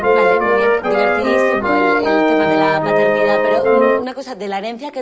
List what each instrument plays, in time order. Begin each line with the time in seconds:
0.00 tuba A3, trombone F4, horn C5, trumpet F5
0.40 tuba A#3, horn A#4, trumpet D5
0.61 trombone A#4
0.82 tuba B3, trombone G#4, horn D5, trumpet G5
0.93 trumpet F5
1.19 tuba C4, trombone G4, horn C5, trumpet D#5
1.61 tuba D4, trombone F4, horn A#4, trumpet F5
2.04 trombone D#4, tuba D#4, trumpet G5
2.43 tuba D#3
2.81 tuba G#3, horn C5, trumpet D#5
3.61 tuba A3, trombone C4, trumpet F5
3.80 trumpet D#5